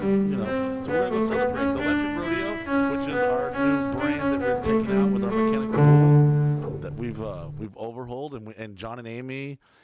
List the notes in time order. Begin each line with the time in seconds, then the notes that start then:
0.00 G3
0.44 C4
0.88 B3
1.10 A3
1.34 B3
1.55 C#4
1.79 D4
2.22 E4
2.66 C#4
3.11 B3
3.53 C#4
3.99 D4
4.19 C#4
4.40 B3
4.64 A3
4.85 G3
5.30 A3
5.76 D3